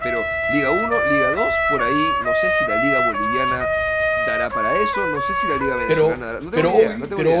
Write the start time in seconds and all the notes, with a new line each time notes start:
0.00 E5
0.90 D5
1.36 E5
1.78 C#5
2.24 D#5
2.67 E5
3.13 C#5
3.59 D#5
4.50 C#5
4.93 B4
5.15 C#5
5.59 B4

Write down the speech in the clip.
Pero Liga 1, Liga 2, por ahí, no sé si la Liga Boliviana dará para eso, no sé si la Liga Venezolana dará. No pero, idea, hoy, no pero idea.